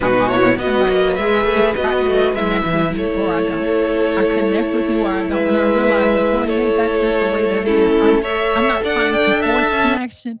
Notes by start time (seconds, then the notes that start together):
0.00 B2 D#4 F#4 B4
0.28 E4 C#5
0.56 B3 F#4 B4 D#5
0.89 A#3
1.15 G#3 G#4 E5
1.44 A3
1.75 B3 F#4 D#5
2.06 A3
2.32 G#3 E4 E5
2.64 E3
2.96 A3 A4 C#5
5.30 G#3 B4 E5
6.45 A3 A4 C#5
7.64 C#4 E4 A4
8.22 A4 C#5 E5
8.83 D4 D5 F#5
9.12 G5
9.39 E5 A5
9.71 C#4